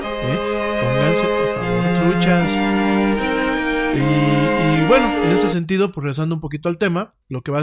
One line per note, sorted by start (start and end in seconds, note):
0.00 1.60 G#3
0.00 2.39 G#4
0.00 2.37 C5
0.00 1.58 D#5
1.60 2.39 F3
1.60 3.15 F5
2.37 3.18 G3
2.37 3.16 D4
2.37 3.95 A#4
3.15 3.57 C4
3.15 4.73 D#4
3.15 3.94 G5
3.57 3.96 A#3
3.98 4.78 G#3
3.98 4.77 C5
3.98 5.54 F5
4.73 5.54 A#3
4.73 5.52 D4
4.73 5.15 A#4
5.15 5.54 G#4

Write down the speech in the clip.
¿eh? Pónganse, por favor, truchas. Y, bueno, en ese sentido, pues regresando un poquito al tema, lo que va a